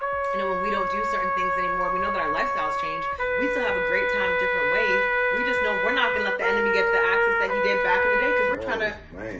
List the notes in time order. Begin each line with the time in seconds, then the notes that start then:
0.00 C#5
3.18 B4
6.41 A#4
7.49 B4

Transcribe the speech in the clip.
you know, when we don't do certain things anymore, we know that our lifestyles change. We still have a great time different ways. We just know we're not going to let the enemy get the access that he did back in the day because we're oh, trying to man.